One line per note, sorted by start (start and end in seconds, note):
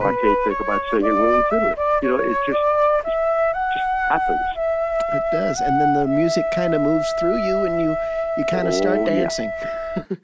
0.00 0.49 B4
0.49 1.00 C#5
1.01 1.50 D5
1.50 1.75 E5
1.76 2.01 D5
2.02 2.51 C#5
2.51 3.02 D5
3.03 3.53 E5
3.53 4.54 F#5
4.54 5.55 E5
5.55 6.03 F#5
6.03 10.05 E5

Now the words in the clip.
I can't think about singing when I'm fiddling. You know, it just it just happens. It does, and then the music kind of moves through you, and you you kind of oh, start dancing. Yeah.